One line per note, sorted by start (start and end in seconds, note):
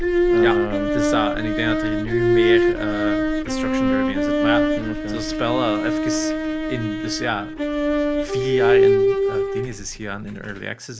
0.00 0.69 F4
0.71 1.36 D4
1.36 2.05 D#4
2.08 2.75 F4
2.75 3.44 D#4
3.46 4.14 C4
4.14 4.81 D4
4.81 7.56 D#4
7.57 8.26 D4
8.27 9.65 G4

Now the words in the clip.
Ja. Ehm, Het is dat. En ik denk dat er nu meer eh, Destruction Derby in zit. Maar ja, oké. zo'n spel eh, even in. Dus ja, vier jaar in dingen is gegaan in early access.